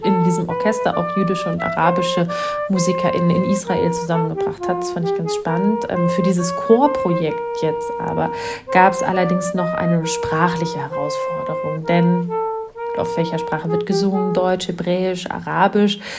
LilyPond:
\new Staff \with { instrumentName = "saxophone" } { \time 4/4 \tempo 4 = 132 a'4 b'4 d''4. e''8 | c''4 d''4 c''2 | ais'4 a'8 g'8 f'4 g'8 gis'8 | ais'4 c''4 cis''4 c''4 |
ais'2. c''4 | d''4 dis''4 ais'2 | c''2 ais'4 a'4 | ais'2 gis'8 g'8 gis'4 | }